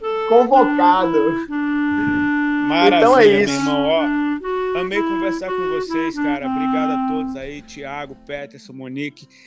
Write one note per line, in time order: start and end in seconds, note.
0.00 0.49 A4
0.51 0.96 D4
0.96 1.45 E4
1.48 3.43 D4
3.43 3.92 C#4
3.95 4.40 D4
4.40 4.89 F#4
4.91 5.41 E4
5.44 5.86 F#4
5.86 6.11 E4
6.13 6.37 D4
6.40 7.39 C4